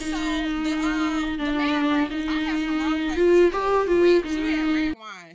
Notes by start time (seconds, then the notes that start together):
0.00 D#4
1.38 D4
2.10 D#4
3.16 F4
3.52 G4
3.87 F4
4.24 D#4